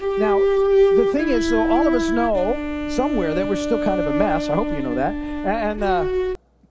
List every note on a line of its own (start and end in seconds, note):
0.00 1.15 G4
1.16 2.32 E4
2.32 5.78 D4
5.78 6.35 F#4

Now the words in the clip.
Now, the thing is, though, all of us know somewhere that we're still kind of a mess. I hope you know that. And uh,